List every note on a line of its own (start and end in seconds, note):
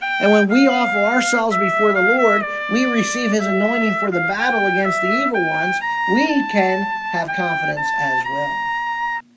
0.00 0.49 G5
0.49 1.46 F5
1.50 1.95 E5
1.95 2.18 F5
2.18 2.41 E5
2.41 3.38 D5
3.38 4.11 E5
4.11 4.35 F5
4.38 4.84 G5
4.84 5.32 E5
5.33 5.81 G5
5.81 6.28 A#5
6.28 7.24 A5
7.26 7.75 G5
7.76 8.24 A5
8.24 9.20 A#5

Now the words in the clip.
And when we offer ourselves before the Lord, we receive his anointing for the battle against the evil ones. We can have confidence as well.